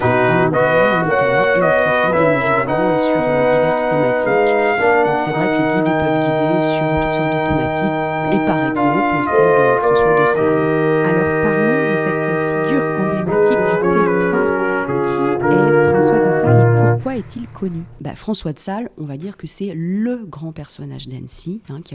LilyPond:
<<
  \new Staff \with { instrumentName = "trumpet" } { \time 4/4 \tempo 4 = 113 b'4 dis''4 fis''4 dis''4 | e''4 fis''2. | f''4. fis''4. g''4~ | g''1~ |
g''8 f''4 dis''4 d''4 dis''8~ | dis''1~ | dis''4 b'4 cis''8 b'8 ais'4 | gis'4 ais'4 fis'4 f'4 | }
  \new Staff \with { instrumentName = "horn" } { \time 4/4 fis'4 b'4 cis''4. b'8~ | b'8 ais'8 b'2.~ | b'4 ais'2.~ | ais'1~ |
ais'4. c''4 ais'4.~ | ais'1~ | ais'4 gis'2~ gis'8 fis'8 | f'2~ f'8 dis'4 d'8 | }
  \new Staff \with { instrumentName = "trombone" } { \time 4/4 dis'4 fis'2. | e'4 dis'2.~ | dis'4 d'4 dis'2~ | dis'1~ |
dis'8 f'2. g'8~ | g'1~ | g'4 dis'4 cis'2~ | cis'4 ais2. | }
  \new Staff \with { instrumentName = "tuba" } { \time 4/4 b,4 b4 ais4 b4 | cis'4 dis'4 b2 | gis4 ais4 dis2~ | dis2.~ dis8 dis'8~ |
dis'8 d'4 a4 ais4 dis8~ | dis1~ | dis4 gis8 fis8 f4 fis4 | cis4 d4 dis4 ais,4 | }
>>